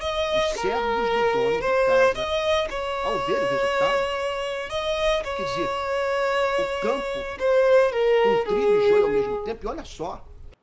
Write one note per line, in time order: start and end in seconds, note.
0.00 0.54 D#5
0.56 1.61 A#4
1.61 2.14 C5
2.14 2.68 D#5
2.70 4.69 C#5
4.69 5.23 D#5
5.24 7.38 C#5
7.39 7.92 C5
7.92 8.45 A#4
8.45 9.52 G#4